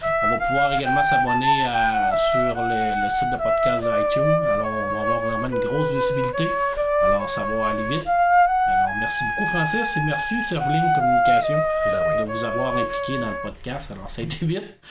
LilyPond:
\new Staff \with { instrumentName = "flute" } { \time 4/4 \tempo 4 = 142 e''4 f''4 g''4 a''4 | g''8 fis''8 e''4 fis''2 | e''4 d''2 cis''4~ | cis''4 b'2 cis''4 |
d''4 cis''2 f''4 | fis''4 gis''2.~ | gis''4 fis''4 f''4 dis''4~ | dis''4 cis''2. | }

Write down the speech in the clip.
On va pouvoir également s'abonner sur le, le site de podcast d'iTunes. Alors, on va avoir vraiment une grosse visibilité. Alors, ça va aller vite. Alors, merci beaucoup, Francis, et merci, Servling Communication, Ben oui. de vous avoir impliqué dans le podcast. Alors, ça a été vite.